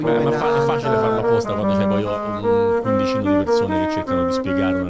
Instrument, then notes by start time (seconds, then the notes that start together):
bassoon
0.02 A#2
0.40 A#3
0.83 A3
1.22 A#3
1.44 G#3
1.61 G3
2.04 G#3
2.41 A#3
2.83 C4
3.23 D4
3.46 A#3
3.67 D#4
4.06 C4
4.44 C#4